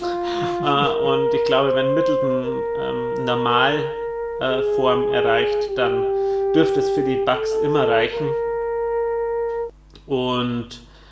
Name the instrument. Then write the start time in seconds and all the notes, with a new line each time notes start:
horn
0.00 F4
0.82 A#4
1.63 C5
2.44 A#4
4.46 G#4
5.68 G4
7.30 A4
8.10 A#4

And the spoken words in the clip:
äh, und ich glaube, wenn Middleton ähm, Normalform äh, erreicht, dann dürfte es für die Bugs immer reichen. Und